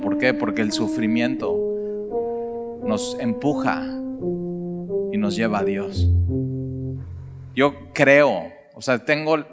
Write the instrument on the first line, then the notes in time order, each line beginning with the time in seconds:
tuba
0.00 D4
0.68 D#4
1.40 G#3
2.10 A#3
2.81 B3
3.49 C4
4.20 F3
4.88 G3
5.22 F3
5.58 G3
5.94 F2
6.28 C3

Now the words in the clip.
¿Por qué? Porque el sufrimiento nos empuja y nos lleva a Dios. Yo creo, o sea, tengo